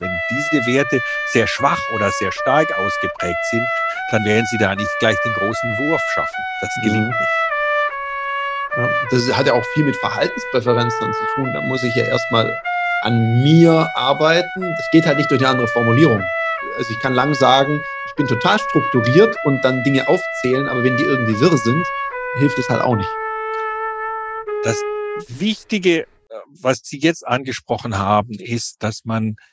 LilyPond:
\new Staff \with { instrumentName = "trumpet" } { \time 4/4 \tempo 4 = 76 e''4 d''4 cis''4 d''4 | e''4 fis''4 d''4 e''4 | fis''4 e''8 d''8 cis''4 d''8 b'8~ | b'4. a'4 e''4. |
f''8 fis''2 e''4 d''8~ | d''8 e''8 cis''2 b'8 cis''8 | d''8 e''4. d''4 cis''4 | b'4 a'2 gis'4 | }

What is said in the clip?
Wenn diese Werte sehr schwach oder sehr stark ausgeprägt sind, dann werden sie da nicht gleich den großen Wurf schaffen. Das gelingt mhm. nicht. Das hat ja auch viel mit Verhaltenspräferenzen zu tun. Da muss ich ja erstmal an mir arbeiten. Das geht halt nicht durch eine andere Formulierung. Also ich kann lang sagen, ich bin total strukturiert und dann Dinge aufzählen, aber wenn die irgendwie wirr sind, hilft es halt auch nicht. Das Wichtige, äh, was Sie jetzt angesprochen haben, ist, dass man